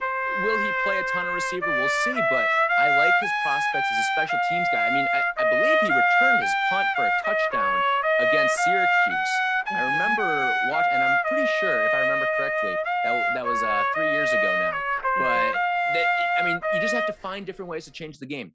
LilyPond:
\new Staff \with { instrumentName = "trumpet" } { \time 4/4 \tempo 4 = 112 c''2. d''4 | e''4 f''4 gis''4 g''4 | f''2 dis''4 f''4 | g''4 f''8 dis''8 cis''4 dis''4 |
f''4 fis''4 gis''4 fis''4 | f''4 dis''2. | f''4 cis''4 dis''4. cis''8 | c''4 f''2 dis''4 | }